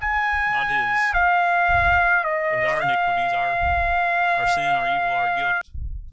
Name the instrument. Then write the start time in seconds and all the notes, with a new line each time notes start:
trumpet
0.00 G#5
1.13 F5
2.24 D#5
2.79 F5